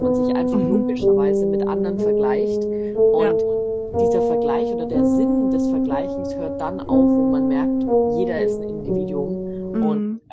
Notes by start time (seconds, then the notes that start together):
0.00 B3
1.01 G3
1.97 G#3
2.95 A3
3.93 A#3
4.94 C4
5.87 C#4
6.89 C4
7.87 A#3
8.36 G#3
8.88 F#3